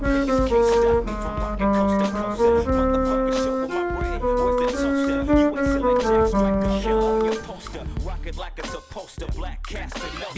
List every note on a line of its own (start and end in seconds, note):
0.00 0.26 C#4
0.26 0.49 C4
0.49 1.02 A#3
1.05 1.58 G#3
1.58 2.11 G3
2.11 2.37 G#3
2.37 2.63 A#3
2.64 3.68 C4
3.68 4.20 F4
4.20 4.72 B3
4.72 5.25 C#4
5.26 5.52 D4
5.54 5.80 C#4
5.80 6.02 B3
6.02 6.28 A3
6.31 6.83 G3
6.83 7.35 A3